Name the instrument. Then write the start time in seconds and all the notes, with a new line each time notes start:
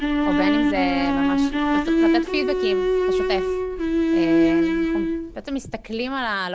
viola
0.00 D4
0.74 C#4
1.52 D4
1.85 E4
2.27 F#4
3.78 E4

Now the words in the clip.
או בין אם זה ממש לתת פידבקים בשוטף. אנחנו בעצם מסתכלים על